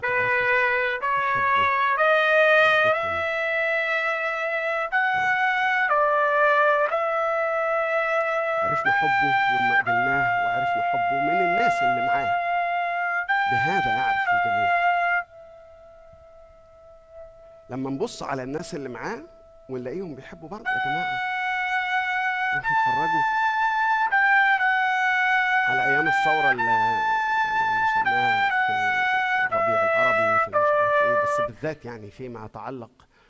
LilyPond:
\new Staff \with { instrumentName = "trumpet" } { \time 4/4 \tempo 4 = 61 b'4 cis''4 dis''4 e''4~ | e''4 fis''4 d''4 e''4~ | e''4 g''4 f''2~ | f''4. g''4 f''4 e''8~ |
e''1~ | e''4 fis''2 a''4~ | a''8 g''8 fis''4. g''8 a''4~ | a''8 g''8 fis''4 e''4 d''4 | }